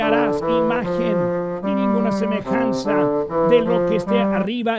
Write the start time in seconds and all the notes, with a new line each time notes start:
0.00 D3
0.39 E3
0.83 F3
1.61 G3
2.43 C3
2.83 D3
3.28 E3
3.64 F3
4.05 G3